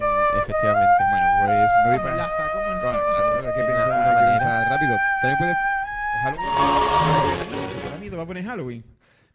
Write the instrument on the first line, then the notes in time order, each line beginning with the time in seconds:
flute
0.00 D5
0.50 D#5
0.73 F5
0.98 G5
1.47 F5
1.95 D#5
2.92 D5
3.44 D#5
3.90 F5
4.38 G5
5.84 G#5
6.36 A#5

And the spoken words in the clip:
mm, efectivamente. Bueno, pues me voy ¿Cómo para. enlaza? ¿Cómo Claro, enlaza? claro, claro, hay que pensar, una hay que pensar rápido. También puede. Halloween. Miedo, va a poner Halloween.